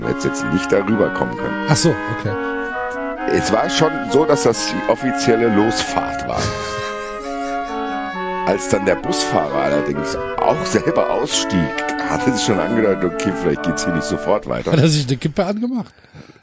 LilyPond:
<<
  \new Staff \with { instrumentName = "flute" } { \time 4/4 \tempo 4 = 133 gis'2 ais'2 | b'4 cis''4 dis''8 e''8 fis''4 | f''4. fis''8 gis''4 f''4 | fis''4 f''4 dis''2 |
f''4 fis''4 a''4 gis''4 | fis''4 b'4 e''2 | d''4 e''4 fis''2 | e''2 d''2 | }
  \new Staff \with { instrumentName = "oboe" } { \time 4/4 f'2 fis'4 ais'4 | gis'4 fis'2 gis'4~ | gis'4 ais'4 c''4 gis'4~ | gis'2 c''2 |
cis''2.~ cis''8. b'16 | a'4 gis'4 ais'8 b'8 cis''4 | b'4 a'2 b'4~ | b'4 a'8 g'8 fis'2 | }
  \new Staff \with { instrumentName = "clarinet" } { \time 4/4 cis'2. dis'4~ | dis'4 cis'4 b8 cis'8 dis'4 | cis'2 dis'4 cis'4 | dis'4 cis'4 gis'2~ |
gis'4 cis'4 fis'4. e'8 | fis'4 e'8 fis'8 g'4 fis'4~ | fis'4 e'4 d'2~ | d'4 cis'4 a2 | }
  \new Staff \with { instrumentName = "bassoon" } { \time 4/4 cis2 fis4 g4 | gis4 ais4 b4 c'4 | cis'4 ais4 gis4 cis'4 | c'4 cis'4 gis2 |
cis'4 a8 gis8 fis4 cis'4 | d'4 e'8 d'8 cis'8 b8 ais8 fis8 | b4 cis'4 d'8 cis'8 b8 a8 | g4 a4 d2 | }
>>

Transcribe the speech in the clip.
Du hättest jetzt nicht darüber kommen können. Ach so, okay. Es war schon so, dass das die offizielle Losfahrt war. Als dann der Busfahrer allerdings auch selber ausstieg, hatte sich schon angedeutet, okay, vielleicht geht's hier nicht sofort Hat weiter. er sich eine Kippe angemacht?